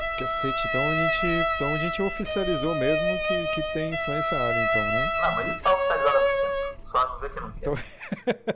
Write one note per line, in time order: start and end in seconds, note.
0.00 2.24 E5
2.24 3.91 D#5
3.91 5.59 E5
5.63 6.75 C#5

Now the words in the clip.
Cacete, então a gente, então a gente oficializou mesmo que, que tem influência alien, então, né? Não, mas isso tá oficializado há muito tempo. Só não vê que não quer. Então...